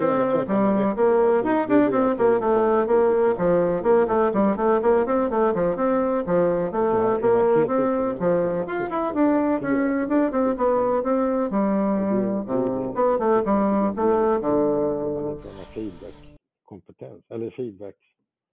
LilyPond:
\new Staff \with { instrumentName = "bassoon" } { \time 4/4 \tempo 4 = 125 c'4 g4 ais4 dis'8 d'8 | c'8 ais8 a4 ais4 f4 | ais8 a8 g8 a8 ais8 c'8 a8 f8 | c'4 f4 a4 ais4 |
c'4 f4 f'8 e'8 d'4 | cis'4 d'8 c'8 b4 c'4 | g2 c4 b8 a8 | g4 a4 d2 | }